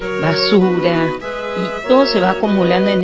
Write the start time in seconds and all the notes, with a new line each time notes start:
0.00 F#3 F#4 A#4 C#5
0.58 B2 D#4 F#4 B4
1.20 G#3 G#4 B4 E5
1.83 A#3 F#4 C#5
2.43 B3 B4 D#5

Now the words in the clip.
basura, y todo se va acumulando en